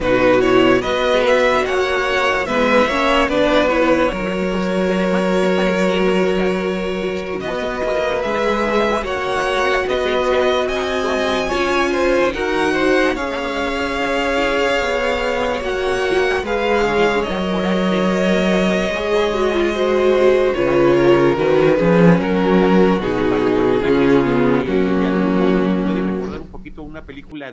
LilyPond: <<
  \new Staff \with { instrumentName = "violin" } { \time 4/4 \tempo 4 = 73 b'8 cis''8 dis''8 e''8 fis''4 e''4 | d''8 cis''2.~ cis''8~ | cis''4 dis''4 e''4 fis''4 | dis''4 gis''2 fis''4 |
f''2. fis''4 | f''4 dis''2.~ | dis''4 cis''4 b'4 ais'4 | gis'2 fis'2 | }
  \new Staff \with { instrumentName = "violin" } { \time 4/4 fis'4 b'4 cis''4 b'8 cis''8 | b'4 ais'2.~ | ais'4 b'2 cis''4 | b'4 dis''4 cis''8 c''8 ais'8 c''8 |
cis''1 | b'8 cis''2.~ cis''8 | c''4 b'8 ais'4 gis'8 fis'4~ | fis'4 f'4 cis'2 | }
  \new Staff \with { instrumentName = "viola" } { \time 4/4 dis'8 e'8 fis'2 b8 cis'8 | d'8 e'8 fis'2.~ | fis'2 gis'4 fis'4~ | fis'2 f'4 fis'4 |
gis'2. fis'4 | gis'4 ais'2 gis'8 fis'16 f'16 | fis'4 f'4 fis'8 cis'4. | dis'4 cis'8 b8 ais2 | }
  \new Staff \with { instrumentName = "cello" } { \time 4/4 b,4 b4 ais4 gis8 ais8 | b4 fis2.~ | fis4 b8 ais8 gis4 ais4 | b4 c'4 cis'4 dis'4 |
cis'2 b4 ais4 | gis4 fis2 gis4~ | gis4 cis4 dis8 f8 fis4 | b,4 cis4 fis2 | }
>>